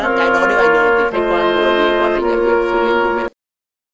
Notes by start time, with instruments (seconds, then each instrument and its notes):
0.00 bassoon C4, oboe F4, clarinet A#4, flute C#5
0.57 bassoon A#3
1.10 bassoon A3, clarinet F4, oboe C5, flute D#5
2.20 bassoon A#3, oboe A#4, flute C#5